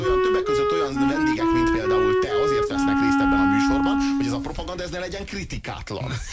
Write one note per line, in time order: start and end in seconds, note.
0.00 0.42 F#4
0.42 0.88 G#4
0.92 1.12 C#4
1.12 1.34 D#4
1.36 1.80 E4
1.80 2.25 F#4
2.26 2.68 G#4
2.68 4.49 C#4